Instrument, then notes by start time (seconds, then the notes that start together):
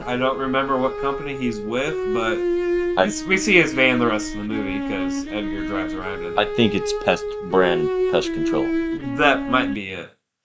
viola
0.01 G#4
1.85 F#4
2.23 F4
3.01 D#4
4.49 C#4
5.25 D#4
6.01 G#4
7.50 F#4
8.24 E4
9.01 C#4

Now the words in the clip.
I don't remember what company he's with, but I- we, we see his van the rest of the movie because Edgar drives around in it. I think it's pest brand pest control. That might be it.